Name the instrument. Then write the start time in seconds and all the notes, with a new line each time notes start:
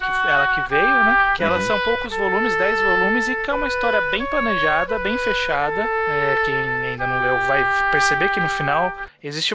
oboe
0.00 F#4
0.70 G4
1.38 B4
2.10 A4
3.51 B4
4.18 C#5
4.88 B4
5.60 A4
6.98 G4